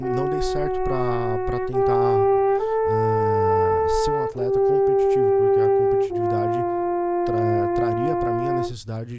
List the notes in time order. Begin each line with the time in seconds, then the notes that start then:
0.01 F#4
1.72 G4
2.59 A4
4.36 G4
6.09 F4